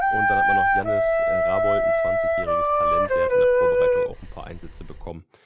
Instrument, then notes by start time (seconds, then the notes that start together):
flute
0.00 G5
0.84 E5
2.45 D5
3.09 C5
3.28 B4